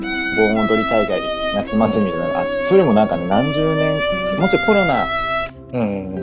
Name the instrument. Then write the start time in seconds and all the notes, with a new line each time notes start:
violin
0.03 F#5
0.55 E5
1.09 D#5
1.66 C#5
3.31 D5
4.40 F5
4.93 E5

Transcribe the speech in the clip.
盆踊り大会、夏祭りみたいなのがあって、それもなんかね、何十年、もちろんコロナうんうん。